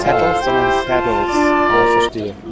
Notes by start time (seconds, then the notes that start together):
0.00 F4 C5 F5
0.07 A4
0.40 E4 G4 G5
0.85 F4 A5
1.27 D4 D5
1.68 A#3 A#5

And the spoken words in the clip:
Saddles, sondern Saddles. Ah, ich verstehe.